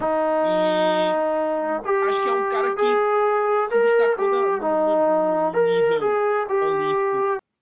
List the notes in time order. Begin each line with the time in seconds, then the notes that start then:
0.00 D#4
1.85 G4
2.77 G#4
3.70 A#4
4.17 G4
4.61 D#4
5.53 A#4
6.00 G#4
6.48 G4